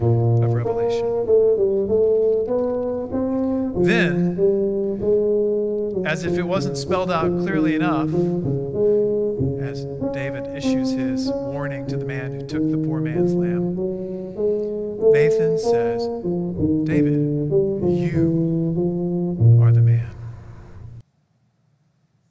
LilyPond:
\new Staff \with { instrumentName = "tuba" } { \time 4/4 \tempo 4 = 96 ais,4 ais4 a8 g8 a4 | b4 c'4 f4 g4 | gis4. fis8 f8 cis8 fis8 f8 | dis4 f8 cis8 gis4 cis4 |
cis'4 c'4 cis'4 cis4 | dis4 f4 fis4 gis4 | a4 ais4 f8 dis8 d4 | g8 f8 e4 f4 ais,4 | }